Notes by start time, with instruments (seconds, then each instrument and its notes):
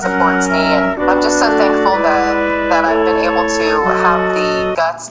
0.00 bassoon F#3, clarinet C#4 F#5, trumpet A#4
0.49 clarinet E5
0.95 bassoon B3, clarinet D4 D5, trumpet F#4
1.45 bassoon A3
1.91 bassoon G#3, clarinet E4, trumpet B4
2.84 bassoon A3, trumpet A4, clarinet C#5
3.82 bassoon F#3, clarinet F#4 D#5